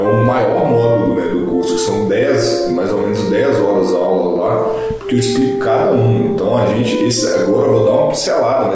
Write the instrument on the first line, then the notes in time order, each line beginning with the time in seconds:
horn
0.03 C5
0.35 A#4
1.43 A4
2.16 F4
2.85 A#4
4.30 A4
5.01 G4
6.44 C5
6.77 B4
7.15 C5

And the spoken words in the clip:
o maior módulo né, do curso, que são 10, mais ou menos 10 horas de aula lá, porque eu explico cada um. Então a gente, esse, agora eu vou dar uma pincelada,